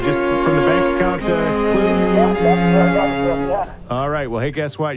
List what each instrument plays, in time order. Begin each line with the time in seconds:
0.00 cello A#3, viola C#4, violin F4 C#5
1.18 cello G#3, viola C4, violin G#4 D#5
1.76 cello F#3
2.33 cello F3, viola C#4, violin F5
2.95 cello C#3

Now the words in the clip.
Just from the bank account uh, clue? Yeah, that's where I got it from. Yeah. All right. Well, hey, guess what?